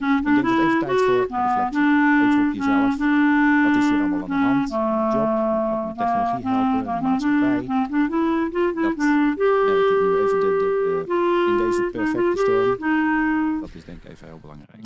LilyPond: \new Staff \with { instrumentName = "clarinet" } { \time 4/4 \tempo 4 = 141 cis'8 d'8 e'4 fis'4 b4 | d'2 cis'4 d'4~ | d'2 cis'4 a4~ | a2 ais4 c'4 |
ais8 c'8 d'4 c'8 d'8 e'4 | f'8 e'8 d'4 g'2~ | g'2 f'2 | dis'8 f'8 g'4 dis'2 | }